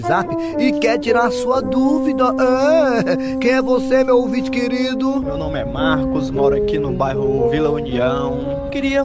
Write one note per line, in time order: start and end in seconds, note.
0.03 0.26 F4
0.26 0.53 E4
0.53 1.05 D4
1.06 1.59 B3
1.61 5.22 C4
5.22 5.75 C#4
5.77 6.30 C4
6.34 6.86 G#3
6.87 7.12 F#3
7.12 7.37 G#3
7.37 7.89 A#3
7.91 8.41 B3
8.41 8.93 C#4